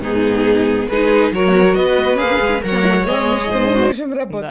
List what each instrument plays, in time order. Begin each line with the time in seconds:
0.00 cello G#2, viola B3, violin D#4 G#4
0.88 cello G#3, viola D#4, violin G#4 B4
1.31 cello F#3, viola F#4, violin A#4 C#5
1.74 cello B3, violin B4 D#5
2.17 cello A#3, viola G#4, violin F5
2.40 cello G#3
2.61 cello F#3, viola A#4, violin C#5 F#5
3.06 cello G#3, viola G#4, violin D#5
3.49 cello G#2, violin C5
3.72 viola F#4